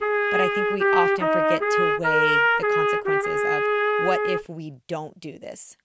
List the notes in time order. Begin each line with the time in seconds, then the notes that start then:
0.01 G#4
0.79 G4
1.20 D#4
1.60 G#4
2.03 A#4
2.62 G#4
3.05 G4
3.23 G#4